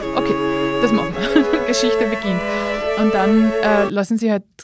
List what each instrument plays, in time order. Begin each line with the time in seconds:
0.00 cello C#3, viola E4, violin G#4 C#5
1.11 viola G#4, violin C#5 E5
1.18 cello C#4
1.40 cello B3
1.67 cello A3, viola A4
2.22 cello G#3, viola B4, violin D5
2.80 cello A3, viola A4
3.36 violin C#5
3.64 viola G4